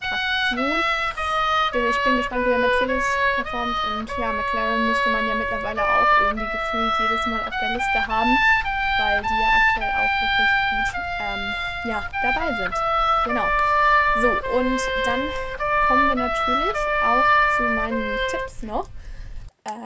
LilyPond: \new Staff \with { instrumentName = "oboe" } { \time 4/4 \tempo 4 = 104 fis''4 e''4 dis''4 cis''4 | b'4 cis''4 dis''4 cis''4~ | cis''2 d''4 e''4~ | e''4 fis''8 g''8 a''4 g''4 |
a''4 g''2 f''4~ | f''4 g''8 f''8 e''4 d''4~ | d''4 c''2 d''4 | e''4 d''2 c''4 | }